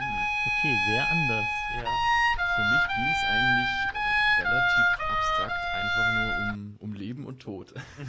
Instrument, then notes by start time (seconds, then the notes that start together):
oboe
0.00 G#5
1.85 A#5
2.38 F5
2.88 G5
3.94 G#5
4.44 F5
4.98 D#5
5.48 F5